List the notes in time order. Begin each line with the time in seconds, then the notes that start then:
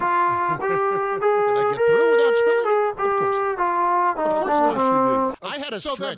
0.00 F4
0.61 G4
1.20 G#4
1.77 A#4
2.64 G#4
2.98 G4
3.57 F4
4.16 D#4
4.47 D4
4.74 C4